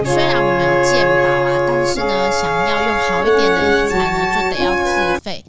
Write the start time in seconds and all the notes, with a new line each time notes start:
0.00 C#3 F4 G#4 C#5
1.94 C#4 G#4 C#5 F5
3.24 A3 C#4 F#5
3.59 G#3
3.89 F#3 F#4 A5
4.54 C#4 F4 G#5
4.85 B4